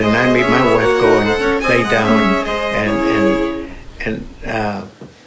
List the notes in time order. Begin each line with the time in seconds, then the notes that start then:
0.00 G#3 G#4 C5 D#5
0.36 C#4 E5
0.43 C#5
0.62 B3
0.80 A#3 F#4 F#5
1.02 D#4 A#4
1.22 A4 C5
1.39 C#4 C#5
1.60 C4 G#4 D#5 G#5
1.84 G#3 F#5
2.02 C#4 C#5 E5
2.44 G#3 C5 D#5
2.84 C#3 E4 G#4 C#5